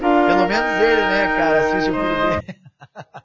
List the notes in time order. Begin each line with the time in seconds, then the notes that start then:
0.00 D4 F4 A#4 F5
0.48 D#4 G5
1.45 D#3
1.92 G#3 C5 D#5